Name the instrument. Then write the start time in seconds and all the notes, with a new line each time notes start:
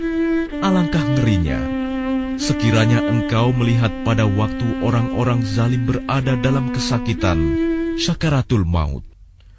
viola
0.00 E4
0.51 D4
1.45 C4
2.39 D4
3.35 C4
6.23 B3
7.18 E4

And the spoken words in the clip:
Alangkah ngerinya, sekiranya engkau melihat pada waktu orang-orang zalim berada dalam kesakitan, syakaratul maut.